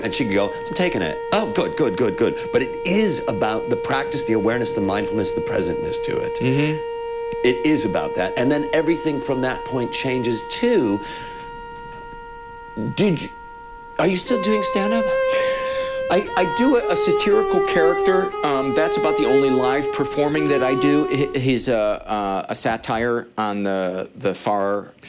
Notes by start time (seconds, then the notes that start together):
0.00 A#4
14.26 C5
16.24 A#4
16.80 G#4
17.31 G4
18.31 G#4
20.34 F#4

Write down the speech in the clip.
And she can go, I'm taking it. Oh, good, good, good, good. But it is about the practice, the awareness, the mindfulness, the presentness to it. Mm-hmm. It is about that. And then everything from that point changes too. Did you, are you still doing stand up? I, I do a, a satirical character. Um, that's about the only live performing that I do. He's a, a, a satire on the the far.